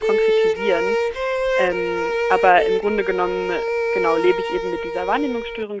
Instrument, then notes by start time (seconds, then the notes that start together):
violin
0.01 A4
0.55 A#4
1.14 C5
1.69 A#4
2.55 A4
2.82 A#4